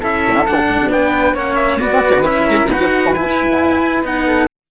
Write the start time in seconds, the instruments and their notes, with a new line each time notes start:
0.00 cello C#4 E4, flute A4, trumpet E5
0.46 cello D4, trumpet F#5
0.89 cello B3, flute B4, trumpet G5
1.33 cello A#3 C#4, flute C#5, trumpet F#5
1.55 trumpet E5
1.79 cello B3 F#4, flute B4, trumpet D5
2.22 cello C#4 E4, trumpet E5
2.46 flute A#4
2.67 cello D#4 F#4, flute B4, trumpet F#5
3.14 cello E4, trumpet G#5
4.03 cello B3 D#4, trumpet F#5
4.26 flute A4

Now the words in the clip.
给他做笔录。其实他讲的时间点就都不起来啊，